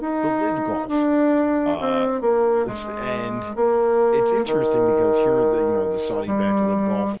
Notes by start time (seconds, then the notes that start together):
0.00 D#4
0.88 D4
1.80 C4
2.21 A#3
2.67 G#3
3.55 A#3
4.45 D#3
6.26 G3